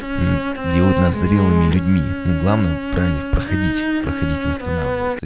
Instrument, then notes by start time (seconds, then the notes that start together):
cello
0.00 C#4
0.55 C4
1.13 G#3
1.75 C#4
3.46 D#4
4.03 C#4
4.60 B3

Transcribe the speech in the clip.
Делают нас зрелыми людьми. Ну, главное, правильно их проходить, проходить, не останавливаться.